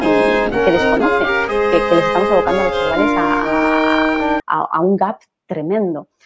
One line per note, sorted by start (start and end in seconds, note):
0.00 0.51 G#3
0.00 0.51 D#4
0.00 0.49 C5
0.00 0.49 G#5
0.51 0.76 A#3
0.51 0.75 C#4
0.51 0.99 A#4
0.51 1.00 F#5
0.75 1.01 C4
0.75 0.99 D#4
0.99 1.48 C#4
0.99 1.23 F4
0.99 1.24 G#4
0.99 1.47 F5
1.23 1.47 G4
1.23 1.48 A#4
1.47 2.45 G#3
1.47 2.93 G#4
1.47 2.46 C5
1.47 2.45 D#5
2.45 2.94 C#4
2.45 2.71 C#5
2.45 3.42 F5
2.71 2.95 C5
2.94 3.42 D4
2.94 3.44 F4
2.94 4.40 A#4
3.42 4.39 D#4
3.42 4.17 D#4
3.42 4.40 G5
4.18 4.40 D4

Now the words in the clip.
Y, que desconocen, que, les estamos abocando a los chavales a un gap tremendo.